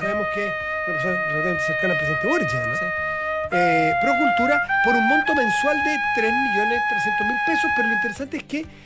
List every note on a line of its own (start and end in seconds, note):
0.00 3.50 D#5
3.51 4.67 F5
4.68 5.25 G5
5.25 8.16 G#5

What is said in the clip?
sabemos que es una persona relativamente cercana al presidente Boric, además Sí. Eh, Procultura por un monto mensual de 3.300.000 pesos, pero lo interesante es que